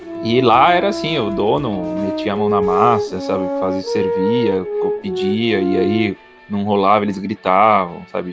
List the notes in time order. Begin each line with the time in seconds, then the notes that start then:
0.00 E4
1.56 D#4
2.30 G#4
3.07 C#4
3.83 A#4
4.61 G#4
5.04 F#4
5.37 F4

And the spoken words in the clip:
E lá era assim, o dono metia a mão na massa, sabe? Fazia, servia, pedia, e aí não rolava, eles gritavam, sabe?